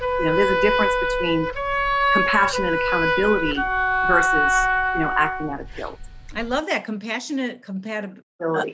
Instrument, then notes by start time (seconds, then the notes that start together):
oboe
0.00 B4
1.54 C#5
2.52 B4
3.55 F#4